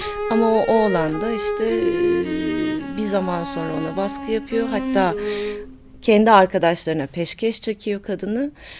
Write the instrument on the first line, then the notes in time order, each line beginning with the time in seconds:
viola
0.00 G#4
0.54 A#4
1.11 G#4
1.68 F4
2.24 D#4
2.79 C#4
4.50 C4
5.06 G#3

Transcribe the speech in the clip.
Ama o oğlan da işte e, bir zaman sonra ona baskı yapıyor. Hatta kendi arkadaşlarına peşkeş çekiyor kadını.